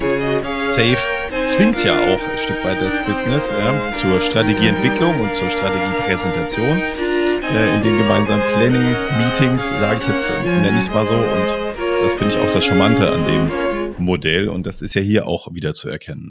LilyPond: <<
  \new Staff \with { instrumentName = "violin" } { \time 4/4 \tempo 4 = 138 cis''8 dis''8 f''4 g''4 gis''4 | f''4 g''2. | f''2 g''2 | f''2. g''4 |
ais''4 gis''4 ais''4 gis''4 | fis''2 f''4 fis''4 | gis''4 dis''2 cis''4 | dis''4 f''4 dis''4 cis''4 | }
  \new Staff \with { instrumentName = "violin" } { \time 4/4 gis'4 cis''2 c''4 | ais'2. c''4~ | c''4 ais'2.~ | ais'1~ |
ais'4 dis''4 cis''4 c''4 | dis''2 cis''2~ | cis''4 c''2 ais'4 | gis'2~ gis'8 fis'8 f'4 | }
  \new Staff \with { instrumentName = "viola" } { \time 4/4 f'8 fis'8 gis'4 ais'4 dis'4 | f'4 dis'2.~ | dis'4 d'4 dis'2 | d'2. dis'4 |
f'4 dis'4 f'8 g'8 gis'4 | ais'4 gis'2 cis'8 dis'8 | f'8 cis'8 gis'2 f'4 | dis'4 cis'4 c'4 cis'8 f'8 | }
  \new Staff \with { instrumentName = "cello" } { \time 4/4 cis4 cis'4 ais4 c'4 | d'4 dis'4. d'8 c'8 ais8 | gis4 ais4 dis8 f8 g8 dis8 | ais2. dis'4 |
d'4 c'4 ais4 gis4 | dis'8 cis'8 c'4 cis'8 c'8 ais4 | f8 fis8 gis2 ais4 | c'4 cis'4 gis4 ais8 gis8 | }
>>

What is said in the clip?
Und Safe zwingt ja auch ein Stück weit das Business ja, zur Strategieentwicklung und zur Strategiepräsentation äh, in den gemeinsamen Planning-Meetings, sage ich jetzt, nenne ich es mal so. Und das finde ich auch das Charmante an dem Modell. Und das ist ja hier auch wieder zu erkennen.